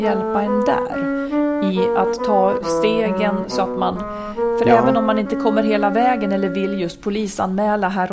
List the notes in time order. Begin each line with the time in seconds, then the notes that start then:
0.00 A3
0.44 B3
0.90 C#4
1.29 D4
1.75 A#3
2.17 B3
2.61 E3
3.04 F#3
3.48 B2
3.94 G#3
4.35 A#3
4.80 C4
5.23 C#4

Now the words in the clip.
hjälpa en där. I att ta stegen så att man för Ja. även om man inte kommer hela vägen eller vill just polisanmäla här